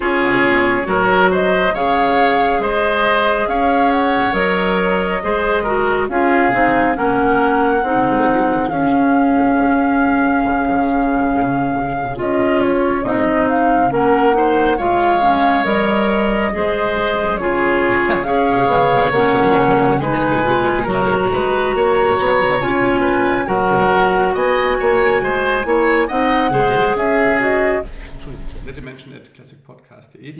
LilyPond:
<<
  \new Staff \with { instrumentName = "flute" } { \time 4/4 \tempo 4 = 69 cis''4. dis''8 f''4 dis''4 | f''8 fis''8 dis''2 f''4 | fis''2 f''2~ | f''2 dis''8 cis''8 dis''8 f''8 |
fis''4 f''4 dis''2 | cis''4 f''4 fis''4 gis''4 | ais''2 gis''4 fis''4 | gis''2 fis''4 e''8 dis''8 | }
  \new Staff \with { instrumentName = "oboe" } { \time 4/4 gis'4 ais'8 c''8 cis''4 c''4 | cis''2 c''8 ais'8 gis'4 | ais'4 gis'2.~ | gis'1 |
ais'8 c''8 cis''2 c''4 | gis'4 cis''2 b'4 | ais'8 b'8 cis''4. b'8 ais'4 | dis''8 cis''8 c''8 cis''8 dis''8 c''8 gis'4 | }
  \new Staff \with { instrumentName = "clarinet" } { \time 4/4 f'4 fis'4 gis'2~ | gis'4 ais'4 gis'8 fis'8 f'8 dis'8 | cis'4 dis'4 cis'2~ | cis'2 f'4 dis'4 |
cis'8 dis'8 f'8 cis'8 ais'4 gis'4 | f'4 gis'4 cis'4 dis'8 f'8 | fis'2 f'4 fis'4~ | fis'4. e'8 dis'8 gis'4 fis'8 | }
  \new Staff \with { instrumentName = "bassoon" } { \time 4/4 cis'4 fis4 cis4 gis4 | cis'4 fis4 gis4 cis'8 c'8 | ais4 c'4 cis'2 | cis2 cis'4 c'4 |
ais4 gis4 g4 gis4 | cis4 cis'8 b8 ais4 gis4 | fis8 gis8 ais8 b8 cis'4 fis4 | b8 ais8 gis8 ais8 c'8 gis8 cis'4 | }
>>